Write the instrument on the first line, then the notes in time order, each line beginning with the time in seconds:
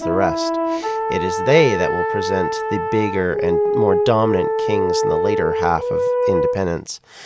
horn
0.00 E4
0.82 A4
3.30 G#4
4.11 A4
5.77 B4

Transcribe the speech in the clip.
the rest. It is they that will present the bigger and more dominant kings in the later half of independence.